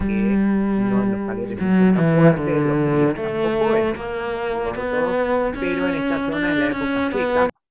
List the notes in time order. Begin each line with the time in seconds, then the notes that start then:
0.00 G3
1.60 F#3
1.97 E3
2.37 D3
3.16 A3
3.95 A#3
4.75 B3
5.54 C#4
6.32 D4
6.71 C#4
7.11 B3